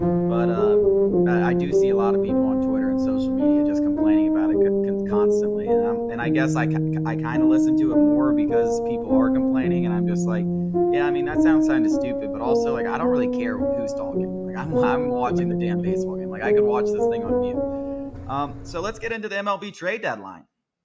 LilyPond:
\new Staff \with { instrumentName = "tuba" } { \time 4/4 \tempo 4 = 106 f4 gis8 g8 f4 g4 | c'2 d'4 dis'4 | g4 gis4 ais4 dis4~ | dis4 dis'4 d'4 ais4 |
c'4 f2 f'4 | dis'4 cis'4 ais4 b4 | cis'4 fis4 b4 f4 | fis4 gis4 ais8 b8 cis'4 | }